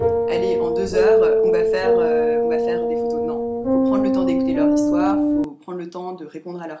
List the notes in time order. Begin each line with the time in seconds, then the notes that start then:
0.00 A#3
0.92 A3
1.83 A#3
3.64 C4
4.54 D4